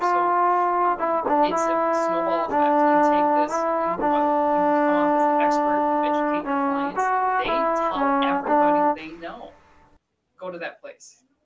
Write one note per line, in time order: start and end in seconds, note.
0.00 0.98 F4
0.98 1.23 E4
1.28 1.50 D4
1.50 2.49 E4
2.50 3.49 D4
3.49 3.98 E4
4.01 6.44 D4
6.44 6.93 C#4
6.96 7.45 F#4
7.47 7.94 E4
7.94 8.43 C#4
8.47 8.97 D4